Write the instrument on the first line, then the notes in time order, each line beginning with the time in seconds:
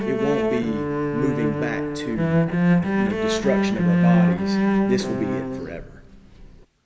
cello
0.00 A3
0.61 D3
2.16 E3
2.52 F3
2.83 G3
3.11 A3
3.43 G3
3.78 F3
4.36 G3
5.02 C3